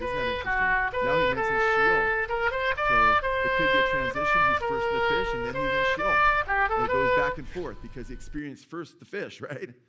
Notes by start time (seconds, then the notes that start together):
0.00 B4
0.44 F#4
0.92 B4
1.35 A4
2.28 A#4
2.51 C5
2.76 D5
3.22 C5
4.14 D5
4.60 A#4
5.53 C5
5.97 D5
6.47 G4
6.69 A4
6.88 B4